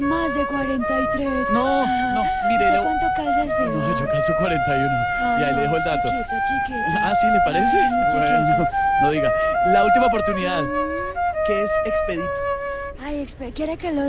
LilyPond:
\new Staff \with { instrumentName = "flute" } { \time 4/4 \tempo 4 = 148 cis''2 dis''4 cis''4 | fis''2 f''4 fis''4 | f''8 dis''8 cis''4 dis''4 f''4~ | f''2.~ f''8 g''8~ |
g''8 gis''4 f''4 g''4 f''8~ | f''4. g''4 dis''4 f''8~ | f''4 dis''8 cis''2 f''8 | dis''2 cis''2 | }